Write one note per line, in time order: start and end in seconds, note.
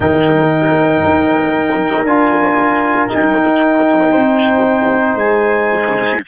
0.00 1.03 D#3
0.00 2.05 D#4
0.00 4.11 A#4
0.00 2.05 G5
1.05 2.04 D#4
2.04 3.07 D4
2.04 3.08 F4
2.04 3.09 G#5
3.08 6.19 D#4
3.08 4.15 D#4
3.08 5.17 G5
4.11 5.14 C4
4.11 6.18 C5
5.14 6.18 G#3
5.14 6.19 G#5